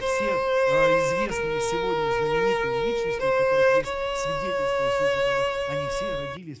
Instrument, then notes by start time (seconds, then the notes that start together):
violin
0.00 C5
1.28 A#4
3.19 C5
3.84 C#5